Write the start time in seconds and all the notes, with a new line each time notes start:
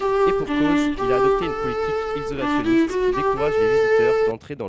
0.00 G4
0.47 D4
0.97 G4
1.41 A4
2.40 D4
2.64 E4
2.89 F#4
3.13 G4
3.37 A4